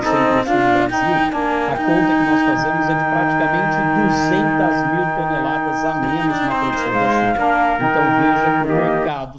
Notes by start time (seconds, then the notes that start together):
0.00 C4 D#4 A4 D#5
0.44 D4 F4 A#4 F5
0.88 D#4 G5
1.29 A#3 D4 G#5
1.73 D#4 G5
2.57 D#3
6.08 D#4
6.30 D4
6.49 C4 C5
6.74 A#3
6.91 G#3 F5
7.36 A#3 D4 A#4
7.78 D#3 D#4 G5
8.64 A#3 G4 D#5